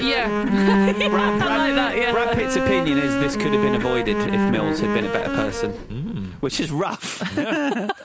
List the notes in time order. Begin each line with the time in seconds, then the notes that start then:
0.00 A#3
0.22 G#3
0.48 G3
0.94 G#3
1.42 C#4
1.90 A#3
2.40 C4
2.88 C#4
3.33 G#3
3.82 A#3
4.08 G#3
4.29 G3
4.56 D#3
4.78 G#3
5.01 A#3
5.25 C#4
5.50 A#3